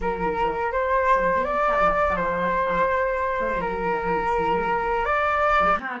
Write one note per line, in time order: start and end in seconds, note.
0.01 0.72 A#4
0.72 1.44 C5
1.44 2.16 D5
2.16 3.60 C5
3.60 5.05 A#4
5.05 5.77 D5